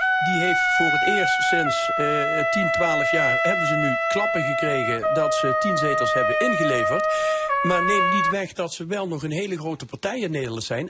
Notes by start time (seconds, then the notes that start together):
0.00 F#5
1.65 E5
5.02 D#5
7.48 C#5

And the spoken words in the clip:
die heeft voor het eerst sinds eh 10, 12 jaar... hebben ze nu klappen gekregen dat ze 10 zetels hebben ingeleverd. Maar neemt niet weg dat ze wel nog een hele grote partij in Nederland zijn.